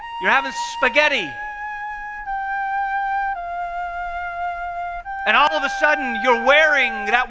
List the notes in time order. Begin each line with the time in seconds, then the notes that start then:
0.00 A#5
1.13 G#5
2.25 G5
3.34 F5
5.03 G5